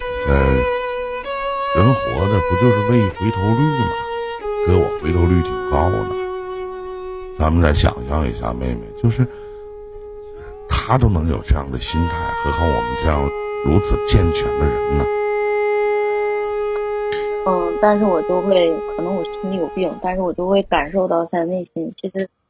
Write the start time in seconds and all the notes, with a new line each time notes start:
0.00 B4
1.24 C#5
2.17 B4
3.15 A#4
4.40 G#4
5.01 F#4
7.50 G#4
11.86 A#4
13.13 G#4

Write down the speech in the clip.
这人活的不就是为回头率吗？哥，我回头率挺高的。咱们再想象一下，妹妹，就是他都能有这样的心态，何况我们这样如此健全的人呢？嗯，但是我就会，可能我心里有病，但是我就会感受到他内心，其实